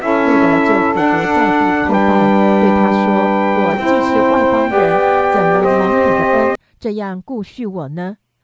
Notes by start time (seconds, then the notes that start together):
0.00 C#4 E4 A4 E5
0.95 D4 F#5
1.85 G3 B4
1.92 G5
3.77 C4 E4 C5
4.69 B3 G4 D5
5.62 C4 C5 D#5